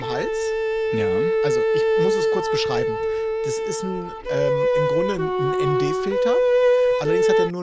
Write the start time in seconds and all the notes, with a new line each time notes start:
0.00 A4
4.25 B4
5.16 F#4
6.10 B4
7.03 A4